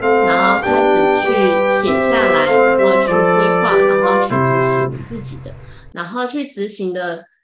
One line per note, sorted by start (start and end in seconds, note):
0.00 0.61 A3
0.00 0.61 C4
0.00 0.61 A4
0.00 0.62 F5
0.61 1.22 B3
0.61 1.24 D4
0.61 1.22 G4
0.61 1.84 G5
1.22 1.83 G3
1.22 2.47 G4
1.22 1.83 B4
1.83 2.17 C4
1.83 3.67 C5
1.83 2.46 E5
2.17 2.47 B3
2.46 2.77 A3
2.46 3.09 C4
2.46 2.76 F5
2.77 3.07 G3
2.77 3.07 E5
3.07 3.68 F3
3.07 3.68 A4
3.07 4.29 D5
3.68 4.30 G3
3.68 3.98 G4
3.68 4.30 B4
4.01 4.29 F4
4.29 4.91 C3
4.29 4.91 E4
4.29 4.92 G4
4.29 4.91 C5